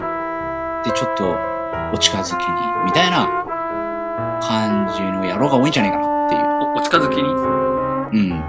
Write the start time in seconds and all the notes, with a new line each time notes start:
0.00 E4
2.30 F4
3.47 E4
5.76 D4
6.93 C4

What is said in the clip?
で、ちょっと、お近づきに、みたいな感じの野郎が多いんじゃないかなっていう。お、お近づきに？うん。